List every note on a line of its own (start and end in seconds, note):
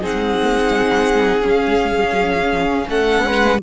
0.00 1.42 C4
0.00 1.43 D#4
0.00 2.86 G#4
0.00 1.48 F#5
1.42 2.85 C#4
1.42 3.59 C#4
1.48 2.89 F5
2.88 3.22 A3
2.88 3.25 A4
2.88 3.59 F#5
3.22 3.58 G#3
3.22 3.59 B4